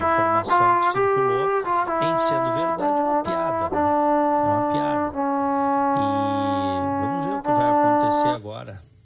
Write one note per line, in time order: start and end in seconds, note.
0.00 0.45 E4
0.49 0.94 F4
0.94 1.64 G4
1.64 1.86 F4
1.86 2.79 E4
2.79 3.25 D4
3.25 3.71 E4
3.73 5.13 D4
5.13 7.44 C#4
7.44 8.37 D4